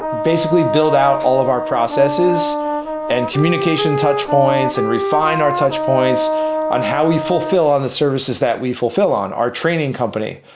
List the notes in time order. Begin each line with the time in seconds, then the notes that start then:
0.00 D#4
1.89 D4
2.84 D#4
3.32 G4
3.77 G#4
4.26 D4
4.74 G4
5.22 F4
5.69 D#4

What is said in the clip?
basically build out all of our processes and communication touch points and refine our touch points on how we fulfill on the services that we fulfill on our training company,